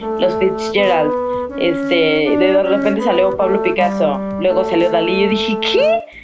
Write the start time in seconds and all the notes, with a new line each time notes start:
0.00 A3
0.74 B3
1.48 C#4
2.24 D4
2.62 C#4
2.98 B3
3.39 A3
3.75 G3
4.47 A3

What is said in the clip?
los Fitzgerald, este, de repente salió Pablo Picasso, luego salió Dalí, y yo dije, ¿qué?